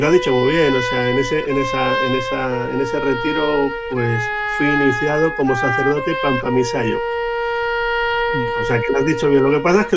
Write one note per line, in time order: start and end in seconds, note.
0.00 1.48 B4
1.48 2.47 C5
2.50 3.95 A#4
3.95 5.44 G#4
5.45 5.95 G4
5.95 6.43 C5
6.43 9.90 A#4